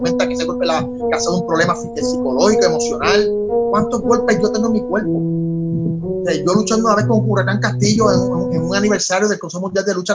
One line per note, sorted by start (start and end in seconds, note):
0.00 1.00 B3
1.00 2.00 A#3
2.00 2.50 B3
2.50 3.00 A#3
3.01 3.49 G#3
3.49 3.99 A#3
4.02 5.01 B3
5.01 6.01 E3
6.02 6.99 F#3
6.99 7.99 B2
8.01 8.98 B3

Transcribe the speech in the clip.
cuenta que ese golpe ha causado un problema psicológico, emocional. ¿Cuántos golpes yo tengo en mi cuerpo? yo luchando una vez con Huracán Castillo en, un aniversario del Consejo Mundial de Lucha